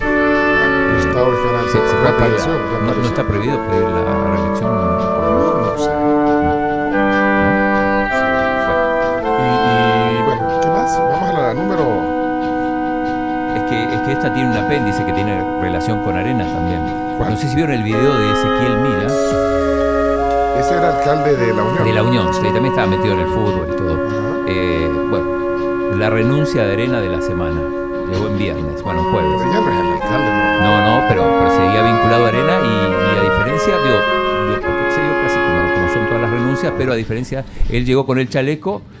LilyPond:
<<
  \new Staff \with { instrumentName = "flute" } { \time 4/4 \tempo 4 = 52 d''2. cis''4 | d''4 fis''4 b'4 e''4 | fis''8. a''16 g''4 fis''2~ | fis''2.~ fis''8 gis''8~ |
gis''8 e''8 dis''8 f''4 ais''4.~ | ais''8 gis''2.~ gis''8~ | gis''4 ais''4 gis''8 fis''8 f''4 | dis''2 cis''2 | }
  \new Staff \with { instrumentName = "oboe" } { \time 4/4 a'4 b'2 a'4~ | a'2 g'2 | c''4 b'2.~ | b'2.~ b'8 dis''8~ |
dis''8 cis''2.~ cis''8~ | cis''1~ | cis''2 c''4 cis''4~ | cis''8 c''16 ais'16 c''4 gis'2 | }
  \new Staff \with { instrumentName = "clarinet" } { \time 4/4 fis'2 e'2 | a4 d'2 e'4~ | e'2 dis'2~ | dis'2.~ dis'8 gis'8~ |
gis'2~ gis'8 fis'4.~ | fis'8 f'2.~ f'8~ | f'4 fis'8 f'8 dis'4 cis'8 f'8 | ais'4 gis'8 fis'8 f'2 | }
  \new Staff \with { instrumentName = "bassoon" } { \time 4/4 d'8 cis'8 b8 a8 gis4 a8 g8 | fis8 e8 d4 g4 c'8 b8 | a4 e4 b2~ | b2.~ b8 c'8~ |
c'8 cis'4 cis4 fis4.~ | fis8 cis'2.~ cis'8~ | cis'4 fis4 gis4 ais8 gis8 | fis4 gis4 cis2 | }
>>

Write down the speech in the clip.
Bueno, Bien. Gustavo Escalante Se- se puede pedir la- reapareció. no- está prohibido pedir la reelección por la No, no sé. ¿No? Sí. Bueno. Y, y, bueno, ¿qué más? Vamos a la número. Es que, es que esta tiene un apéndice que tiene relación con arena también. ¿Cuál? No sé si vieron el video de Ezequiel Milla, Ese era alcalde de la Unión. de la Unión. Sí, también estaba metido en el fútbol y todo. Eh, bueno, la renuncia de arena de la semana. Llegó en viernes, bueno, en jueves. Pero ya no es el alcalde, ¿no? No, no, pero, pero seguía vinculado a Arena y, y a diferencia, digo, digo, porque se dio casi como, como son todas las renuncias, pero a diferencia, él llegó con el chaleco